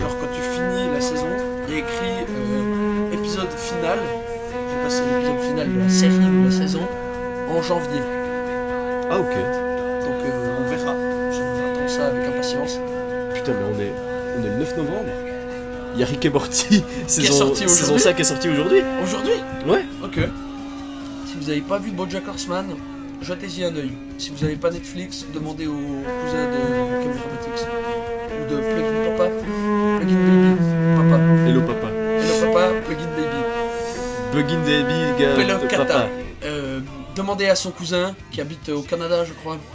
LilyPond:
\new Staff \with { instrumentName = "cello" } { \time 4/4 \tempo 4 = 53 b4. ais8 gis4 ais4 | b4 fis4 b2~ | b1~ | b2.~ b8 c'8~ |
c'4. cis'2~ cis'8~ | cis'2. b4 | ais4 a4 gis8 fis8 e4 | a4 ais4 b2 | }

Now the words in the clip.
Genre, quand tu finis la saison, il y a écrit euh, épisode final. Je sais pas si c'est l'épisode final de la série ou de la saison en janvier. Ah, ok. Donc, euh, on verra. J'attends ça avec impatience. Putain, mais on est, on est le 9 novembre. Il y a Rick et Morty, saison, saison aujourd'hui 5 est sorti aujourd'hui. Aujourd'hui? Ouais. Ok. Si vous n'avez pas vu BoJack Horseman, jetez-y un œil. Si vous n'avez pas Netflix, demandez au cousin de Camille Robotics ou de Plugin Papa, Plugin Baby, Papa. Hello papa. Hello Papa, Plugin Baby. Buggin Baby, gars. Papa. Euh, demandez à son cousin qui habite au Canada, je crois.